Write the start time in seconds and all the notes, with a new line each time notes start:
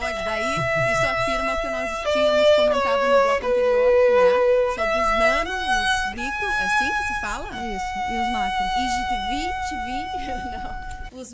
0.01 E5
2.05 D5
2.72 C#5
3.42 B4
4.77 E5
5.45 F#5
6.17 G#5
7.51 F#5